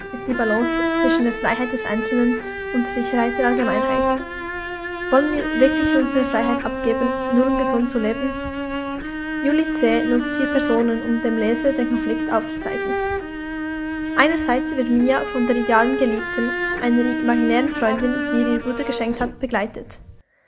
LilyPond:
\new Staff \with { instrumentName = "cello" } { \time 4/4 \tempo 4 = 100 g'8 f'8 e'4 a'2 | g'2 c'4 f'4~ | f'4 dis'4 cis'4 c'4~ | c'4 cis'2 dis'4~ |
dis'4 d'4 dis'2~ | dis'4 g'4 dis'2~ | dis'4 gis'2 f'4 | dis'4. d'16 c'16 d'4 ais4 | }